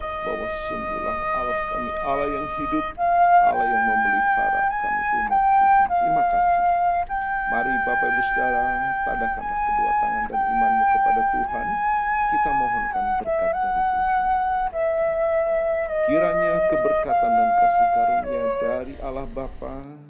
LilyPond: \new Staff \with { instrumentName = "flute" } { \time 4/4 \tempo 4 = 102 dis''1~ | dis''4 f''4 g''2 | gis''4 g''4 f''2 | g''1 |
gis''4. g''2 gis''8~ | gis''2 fis''8 e''8 fis''4~ | fis''4 e''2 dis''4~ | dis''4 f''2 cis''4 | }